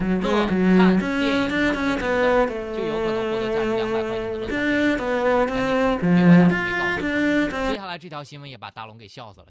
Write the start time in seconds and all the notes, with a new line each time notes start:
0.00 F#3
0.22 G#3
0.50 F#3
1.00 C#4
1.50 D4
1.74 C#4
2.00 B3
2.48 A3
4.50 D4
4.98 B3
5.48 C4
6.01 F3
6.50 F4
7.00 D4
7.51 C4